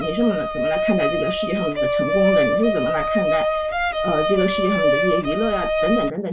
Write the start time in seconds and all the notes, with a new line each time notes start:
0.00 D#5
1.75 D5
2.62 D#5
3.71 F5
3.92 D#5
4.36 D5
5.24 D#5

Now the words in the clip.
你是怎么怎么来看待这个世界上的成功的？你是怎么来看待呃这个世界上的这些娱乐呀等等等等？